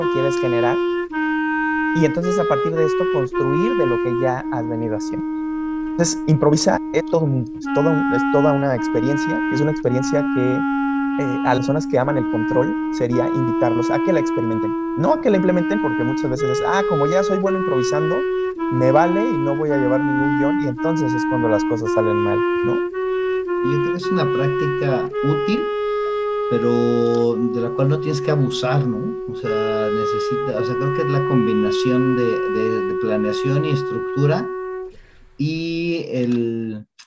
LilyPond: \new Staff \with { instrumentName = "clarinet" } { \time 4/4 \tempo 4 = 55 f'4 dis'4 gis'8 fis'8 f'4 | dis'2. cis'4 | dis'4 cis'2 dis'4 | e'2 dis'4 gis'4 |
fis'4 e'4 d'4 dis'4 | f'4 fis'8 f'8 fis'4 gis'4~ | gis'4 fis'2 gis'4 | fis'1 | }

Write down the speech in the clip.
o quieres generar. Y entonces a partir de esto construir de lo que ya has venido haciendo. Entonces, improvisar es todo es toda, es toda una experiencia, es una experiencia que eh, a las personas que aman el control sería invitarlos a que la experimenten. No a que la implementen, porque muchas veces es, ah, como ya soy bueno improvisando, me vale y no voy a llevar ningún guion, y entonces es cuando las cosas salen mal, ¿no? Yo creo que es una práctica útil, pero de la cual no tienes que abusar, ¿no? O sea, necesita, o sea, creo que es la combinación de, de, planeación y estructura y el,